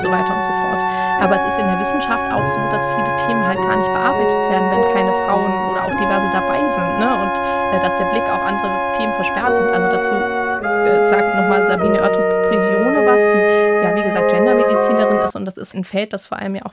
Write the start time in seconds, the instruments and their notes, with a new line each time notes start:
0.00 tuba F#3, trombone F#4, horn C#5, trumpet A5
1.18 tuba C#4, trumpet G#5
2.37 tuba C#3, trombone F4
3.55 tuba F#3, trombone F#4, trumpet A#5
4.12 tuba G#3
4.73 tuba A#3
5.30 tuba F#3
5.88 tuba C#4, trombone F4, trumpet G#5
9.43 tuba A#3, trombone F#4, trumpet F#5
10.59 tuba G#3, trombone G#4, trumpet F5
11.77 tuba F#3, trombone A#4, trumpet D#5
12.92 tuba G#3, trombone G#4
14.14 horn C5
14.72 trombone F#4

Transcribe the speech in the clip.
so weiter und so fort. Aber es ist in der Wissenschaft auch so, dass viele Themen halt gar nicht bearbeitet werden, wenn keine Frauen oder auch diverse dabei sind. Ne? Und äh, dass der Blick auf andere Themen versperrt sind. Also dazu sagt nochmal Sabine Oertre-Prigione was, die ja, wie gesagt, Gendermedizinerin ist und das ist ein Feld, das vor allem ja auch